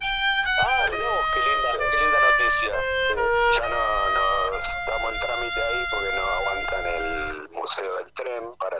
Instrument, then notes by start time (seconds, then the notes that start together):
oboe
0.01 G5
0.45 F#5
0.67 G5
0.91 D#5
1.79 D5
2.72 C5
3.16 A#4
3.62 D#5
4.51 F5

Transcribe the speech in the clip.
Ah, mirá vos, qué linda, qué linda noticia. Sí, Ya no, no estamos en trámite ahí porque no aguantan el Museo del Tren para